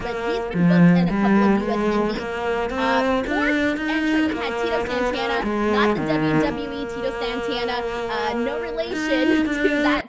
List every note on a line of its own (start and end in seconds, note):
0.00 0.53 A#3
0.54 1.08 F3
1.10 1.60 G3
1.60 2.14 G#3
2.19 2.70 A#3
2.70 3.24 C4
3.26 3.76 D4
3.76 4.30 D#4
4.32 4.86 A#3
4.86 5.14 B3
5.14 5.41 A#3
5.43 5.96 G#3
5.96 6.47 D#3
6.47 8.91 A#3
8.92 9.45 D#4
9.45 10.00 D4